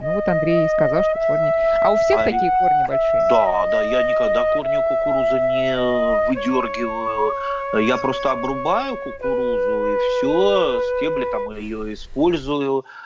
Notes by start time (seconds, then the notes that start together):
0.00 D#5
1.13 E5
2.30 F#5
2.90 E5
3.45 D#5
4.60 E5
5.75 D#5
6.34 C#5
9.20 B4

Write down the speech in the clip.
Ну вот Андрей сказал, что корни... А у всех а такие и... корни большие? Да, да, я никогда корни кукурузы не выдергиваю. Я просто обрубаю кукурузу и все, стебли там ее использую.